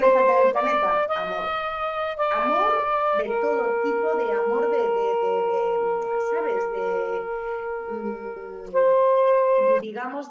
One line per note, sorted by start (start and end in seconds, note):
0.00 0.53 C5
0.53 1.08 D5
1.08 2.16 D#5
2.16 3.24 D5
3.24 8.70 A#4
8.72 9.81 C5